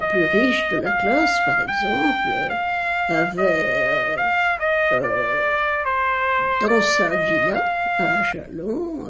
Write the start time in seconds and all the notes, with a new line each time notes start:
0.00 D#5
0.84 F5
1.67 G5
2.49 F5
3.37 D#5
4.17 F5
4.59 D#5
5.02 D5
5.84 C5
6.67 D5
7.10 D#5
7.55 F5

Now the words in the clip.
plus riche de la classe, par exemple, avait dans sa villa à Chalon